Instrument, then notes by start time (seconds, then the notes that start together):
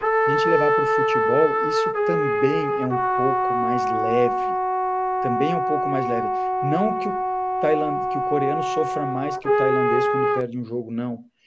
trombone
0.01 A4
1.94 G#4
2.89 F#4
9.45 G#4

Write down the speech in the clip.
Se a gente levar para o futebol, isso também é um pouco mais leve. Também é um pouco mais leve. Não que o, Tailand, que o coreano sofra mais que o tailandês quando perde um jogo, não.